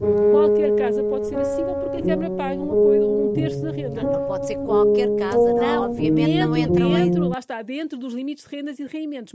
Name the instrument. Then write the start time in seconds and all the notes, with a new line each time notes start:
tuba
0.00 G#3
1.32 C#4
2.03 F#3
2.69 G#3
3.35 C#3
4.02 C#4
4.67 G#3
5.31 A#3
5.98 D#3
6.68 F3